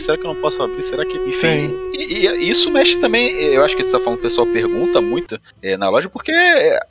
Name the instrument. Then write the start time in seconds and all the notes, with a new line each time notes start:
viola
0.00 F#4
2.12 F4
3.19 F#4
4.19 F4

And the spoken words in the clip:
Será que eu não posso abrir? Será que, enfim. E, e isso mexe também. Eu acho que você tá falando, o pessoal pergunta muito é, na loja porque é,